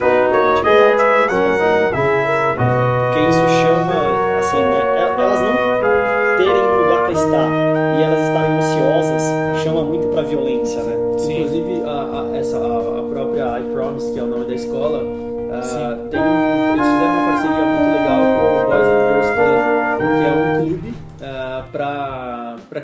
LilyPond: <<
  \new Staff \with { instrumentName = "trumpet" } { \time 4/4 \tempo 4 = 93 b'8 cis''8 dis''8 e''8 fis''4 e''4 | dis''2 cis''2 | dis''4 f''4 d''4 dis''4 | g''2. f''4~ |
f''1~ | f''1~ | f''4 g''4 gis''4 g''4~ | g''4 f''2 g''4 | }
  \new Staff \with { instrumentName = "horn" } { \time 4/4 fis'4 b'4 ais'4 gis'8 ais'8 | b'2 ais'4 cis''4 | b'2 ais'2~ | ais'1~ |
ais'1~ | ais'1~ | ais'1 | c''2 ais'2 | }
  \new Staff \with { instrumentName = "trombone" } { \time 4/4 dis'4 gis'4 cis'8 dis'8 e'4 | fis'1~ | fis'4 gis'4 f'4 dis'4~ | dis'2. d'4~ |
d'1~ | d'1~ | d'4 dis'4 f'4 dis'4~ | dis'2 d'4 ais4 | }
  \new Staff \with { instrumentName = "tuba" } { \time 4/4 b8 ais8 gis4 fis4 cis4 | b,4 e4 fis4 ais4 | b4 gis4 ais4 dis4~ | dis2. ais4~ |
ais1~ | ais1~ | ais4 dis'4 d'4 dis'8 d'8 | c'8 ais8 gis4 ais4 dis4 | }
>>